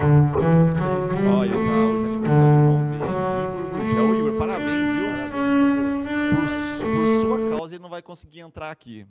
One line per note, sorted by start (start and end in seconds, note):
0.00 0.35 D3
0.40 0.78 E3
0.78 1.14 F#3
1.14 1.52 G3
1.54 2.26 A3
2.26 3.02 D3
3.06 3.78 F#3
3.78 4.54 A3
4.56 5.31 D4
5.31 6.04 C#4
6.04 6.80 D4
6.83 7.59 A3